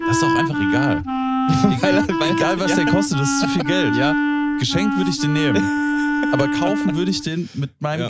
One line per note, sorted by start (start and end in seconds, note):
0.00 0.50 E4
0.50 1.02 D4
1.04 1.80 C4
1.80 2.06 D4
2.07 2.59 E4
2.59 3.08 D4
3.08 3.60 C#4
3.61 4.65 D4
4.65 5.16 C#4
5.16 7.23 D4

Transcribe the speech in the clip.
Das ist auch einfach egal. Weil- weil- egal, was ja. der kostet, das ist zu viel Geld. Ja, Geschenkt würde ich den nehmen. Aber kaufen würde ich den mit meinem Ja.